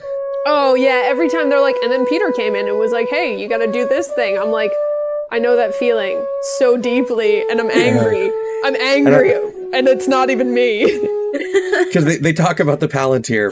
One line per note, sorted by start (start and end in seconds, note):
0.00 0.59 C#5
0.59 3.47 B4
3.47 4.07 C#5
4.09 5.30 D5
5.32 6.80 C#5
6.80 7.10 B4
7.10 8.91 A4
8.91 9.52 G#4
9.53 10.74 F#4
10.75 11.36 G#4
11.37 11.97 F#4